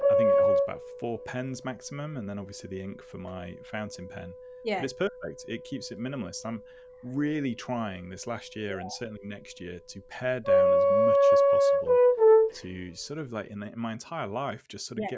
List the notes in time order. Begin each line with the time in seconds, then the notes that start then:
0.00 C#5
0.70 B4
10.45 C#5
11.86 B4
12.17 A4